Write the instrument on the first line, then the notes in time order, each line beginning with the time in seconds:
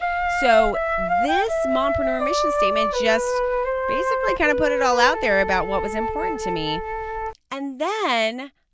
flute
0.00 F5
0.73 E5
1.08 F5
1.27 G5
1.47 E5
2.19 D5
2.92 B4
3.64 C5
4.42 B4
5.12 A4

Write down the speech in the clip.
So, this mompreneur mission statement just basically kind of put it all out there about what was important to me. And then